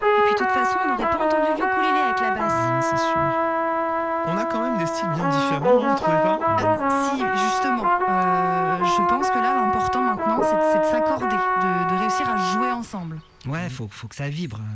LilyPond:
\new Staff \with { instrumentName = "trombone" } { \time 4/4 \tempo 4 = 150 gis'4 fis'4. e'8 dis'4 | fis'2 e'2~ | e'1~ | e'4 cis'4 b8 cis'8 dis'4 |
e'8 dis'8 cis'4 fis'4. f'8 | fis'2 f'4 fis'4~ | fis'4. e'8 dis'2 | fis'1 | }